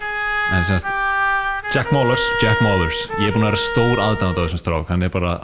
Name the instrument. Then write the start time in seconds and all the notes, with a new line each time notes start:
oboe
0.00 G#4
0.82 G4
1.62 G#4
1.84 A#4
3.08 A4
3.29 A#4